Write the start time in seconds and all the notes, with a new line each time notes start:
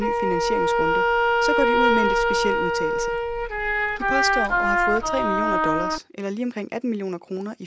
0.00 A#4
3.50 G#4
4.00 G4
4.49 F4
5.01 D#4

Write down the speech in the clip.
ny finansieringsrunde, så går de ud med en lidt speciel udtalelse. De påstår at have fået 3 millioner dollars, eller lige omkring 18 millioner kroner i